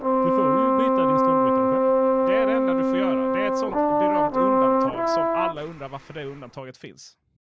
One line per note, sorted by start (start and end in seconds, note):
0.00 3.71 C4
3.73 4.30 D4
4.30 4.92 C4
4.93 5.55 E4